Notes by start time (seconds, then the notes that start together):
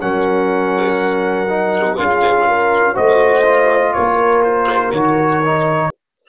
0.00 F#3 C#4 A#4 F#5
1.49 D#4
1.97 C#4 F4 G#4 F5
2.47 A#4
2.93 A3 F#4 C5 D#5
3.45 F4
3.93 A#3 A#4 C#5
4.43 C5
4.92 D#3 F#4 C#5
5.43 D#4